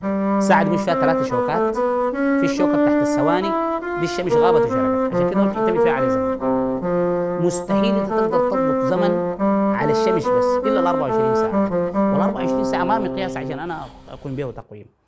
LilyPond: \new Staff \with { instrumentName = "bassoon" } { \time 4/4 \tempo 4 = 141 g2 c'4 b8 a8 | b4 cis'4 d'2 | e'4 f'4 ais4 c'4 | f8 g8 a8 ais8 c'4 c4 |
f2 g4 a8 b8 | c'4 f4 g4 a4 | b4 c'4 a4 g8 f8 | g4 c2. | }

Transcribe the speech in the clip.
ساعة مش فيها ثلاثة شوكات في الشوكة بتاعت الثواني دي الشمس غابت وشرقت عشان كده ما بتعتمد فيها على زمن. مستحيل أنت تقدر تضبط زمن على الشمس بس إلا ال 24 ساعة دي. وال 24 ساعة ما مقياس عشان أنا اكون به تقويم